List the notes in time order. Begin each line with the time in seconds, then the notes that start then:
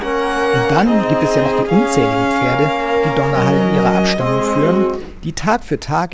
0.00 A#3 C#4 A#4 F#5
0.83 C4 D#4 G#4 D#5
1.66 C#4 F5
2.51 A#3 A#4
3.34 F#3 D#5
4.16 G#3 C4 G#4
4.60 F#4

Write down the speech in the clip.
Und dann gibt es ja noch die unzähligen Pferde, die Donnerhall in ihrer Abstammung führen, die Tag für Tag